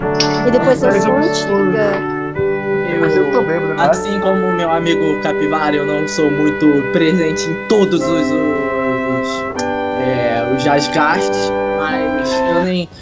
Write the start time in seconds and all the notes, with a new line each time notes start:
0.00 D3 F#3 A3 D4
0.75 F#3 A3 D4 A4
1.55 D3 D4 F#4
2.34 G3 G4 B4
3.89 F#3 A4
4.66 G3 G4 B4
7.95 C4 E5
9.55 B3 D4 G5
11.11 G3 B4
11.87 C4 E4 C5
12.29 A5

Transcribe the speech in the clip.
E depois eu sou antiga. Mas eu tô bêbado, não é? Assim como o meu amigo Capivara, eu não sou muito presente em todos os os, é, os jazzcasts, mas eu nem.